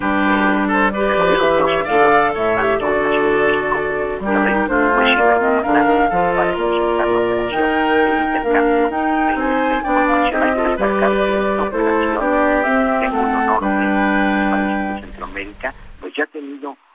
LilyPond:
<<
  \new Staff \with { instrumentName = "flute" } { \time 4/4 \tempo 4 = 128 b'4. c''8 d''4 e''4 | f''4 e''4 d''2~ | d''4 ais'4 c''4 d''8 dis''8 | f''4. dis''8 d''2 |
g''2 f''4 g''4 | gis''4 g''8 f''8 dis''4 d''4~ | d''4 c''4 d''4 e''4 | fis''4 g''2. | }
  \new Staff \with { instrumentName = "oboe" } { \time 4/4 g'4. a'8 b'4. cis''8 | d''4 cis''4 a'2~ | a'4 g'4 f'2 | ais'4 a'4 ais'2~ |
ais'1 | c''4 d''4 g'8 a'8 b'4~ | b'4 a'4 g'2 | a'4 b'2. | }
  \new Staff \with { instrumentName = "clarinet" } { \time 4/4 d'2 g'2 | a'4. g'8 fis'2~ | fis'4 d'8 dis'8 d'8 c'8 ais8 c'8 | d'4 f'2. |
dis'2 d'4 dis'4~ | dis'4 d'4 dis'8 f'8 g'4~ | g'4 e'4 d'4 c'4~ | c'4 d'2. | }
  \new Staff \with { instrumentName = "bassoon" } { \time 4/4 g2~ g8 f8 e4 | d4 a,4 d2~ | d4 g4 a4 ais4 | d8 dis8 f4 ais4 ais,4 |
dis2 ais4 dis'4 | c'4 b4 c'4 g4~ | g4 a4 b4 c'4 | a4 g2. | }
>>